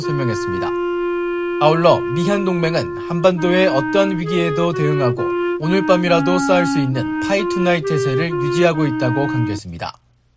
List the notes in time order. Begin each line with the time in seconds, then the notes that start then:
0.00 F4
3.34 D#4
4.22 G#4
4.70 F#4
5.15 F4
5.59 D#4
6.04 C#4
6.91 D#4
7.35 F4
7.80 G4
8.27 F4
8.69 D#4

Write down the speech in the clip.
설명했습니다. 아울러 미한 동맹은 한반도의 어떠한 위기에도 대응하고 오늘 밤이라도 싸울 수 있는 Fight Tonight 태세를 유지하고 있다고 강조했습니다.